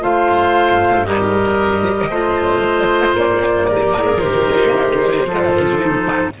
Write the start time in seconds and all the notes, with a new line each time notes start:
0.00 A3 F4 C5 F5
1.04 G3 G4 A#4 D#5
2.09 A3 F4 C5
3.13 A#3 D5
3.67 G4 A#4
3.97 G#4
4.19 D#3 G4 C5
5.25 F3 F4 A4
5.79 D#4